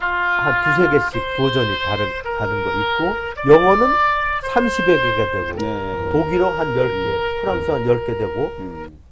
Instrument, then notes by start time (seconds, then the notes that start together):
oboe
0.00 F4
1.12 C5
2.24 A#4
3.35 D5
4.42 C5
5.56 A#4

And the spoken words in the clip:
한 두세 개씩 버전이 다른, 다른 거 있고 영어는 30여 개가 되고 네. 독일어 한 10개, 음. 프랑스어 한 10개 되고 음.